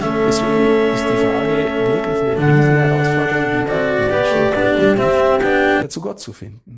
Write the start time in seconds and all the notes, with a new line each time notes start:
0.00 A3 C#4 A4 E5
2.36 D3 D4 F#5
3.24 D4
3.66 C4 F#4 D5
4.10 B3 G4 B4
4.30 A3
4.54 B3 D4 G4
4.78 G3
4.96 C4 E5
5.39 B3 D4 G5